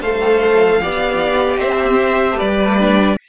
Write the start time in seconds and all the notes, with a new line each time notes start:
0.00 A3 A4 C5 F5
0.81 B3 G4 D5
1.57 C4 C5 E5
2.37 G3 B4 D5
2.79 D4